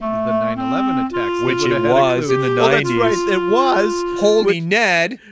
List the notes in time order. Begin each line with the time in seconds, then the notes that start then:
0.00 A3
0.55 C4
1.10 F4
2.26 G4
2.81 F4